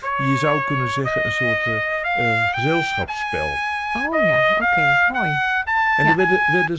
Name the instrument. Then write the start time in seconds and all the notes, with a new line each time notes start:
trumpet
0.02 C#5
1.04 D#5
2.03 F5
2.53 G5
3.07 G#5
4.12 D#5
4.61 F5
5.14 F#5
5.66 A5
6.17 G#5